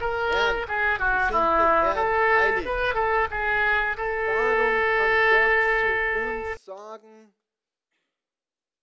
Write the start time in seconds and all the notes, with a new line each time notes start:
0.00 A#4
0.68 G#4
0.99 F#4
1.31 E4
1.95 A4
2.65 B4
2.94 A4
3.31 G#4
3.97 A4